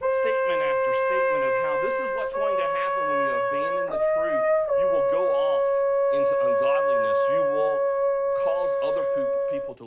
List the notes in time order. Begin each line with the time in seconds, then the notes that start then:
0.01 C5
2.32 C#5
3.90 D#5
4.68 C#5